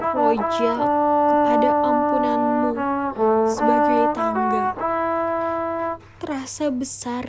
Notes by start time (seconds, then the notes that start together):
0.00 E4
0.15 D4
0.40 E4
0.77 D4
2.75 C#4
3.17 A3
3.59 D4
4.16 E4
4.35 F#4
4.79 E4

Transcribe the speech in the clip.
roja kepada ampunanmu sebagai tangga. Terasa besar